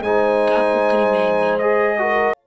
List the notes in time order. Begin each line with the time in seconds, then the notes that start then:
0.00 G#3 D#4 C5 G#5
1.58 G#4 D#5
1.98 F#4 A#4